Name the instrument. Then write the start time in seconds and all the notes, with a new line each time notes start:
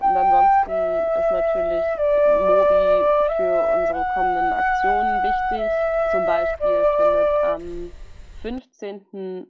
flute
0.00 G5
0.67 E5
1.97 D5
3.28 E5
3.92 F#5
5.57 E5
6.59 D5